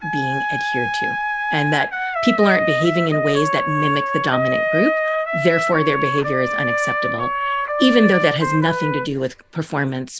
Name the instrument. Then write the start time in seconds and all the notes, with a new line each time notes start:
trumpet
0.00 G#5
1.91 F#5
2.15 E5
2.39 D#5
2.84 E5
3.10 D#5
3.34 C#5
4.30 D#5
5.25 E5
5.72 C#5
6.23 D5
7.18 C#5
7.67 D5
8.40 C5
8.61 B4